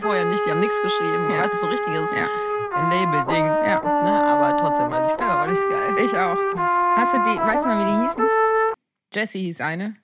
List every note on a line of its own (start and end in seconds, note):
0.01 2.71 G#4
2.71 3.25 F4
3.30 3.83 D#4
3.83 4.91 D4
4.91 5.18 D#4
5.20 5.47 F4
5.47 6.56 G4
6.56 7.36 F4
7.36 7.50 E4
7.52 7.62 D4
7.62 8.16 E4
8.18 8.72 A4